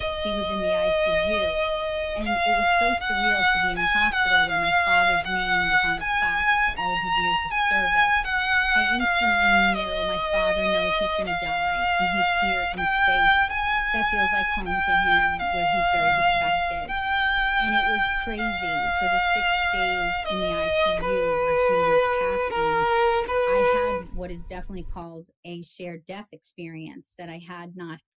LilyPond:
\new Staff \with { instrumentName = "violin" } { \time 4/4 \tempo 4 = 80 dis''2. f''4 | fis''4 gis''8 fis''8 f''4 fis''4 | gis''4 ais''4 gis''4 fis''4 | f''4 dis''2 f''4~ |
f''4 g''4 gis''4. g''8~ | g''8 f''2 g''4.~ | g''8 f''2~ f''8 dis''4 | b'2 ais'4 b'4 | }